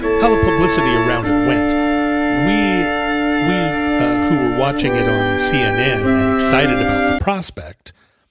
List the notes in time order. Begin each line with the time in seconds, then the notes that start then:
0.00 A3 E4 C#5 A5
1.22 D4 A4 F5
4.80 B3 G4 G5
6.01 C4 E5
6.61 D4 F5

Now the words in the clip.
how the publicity around it went. We we uh, who were watching it on CNN and excited about the prospect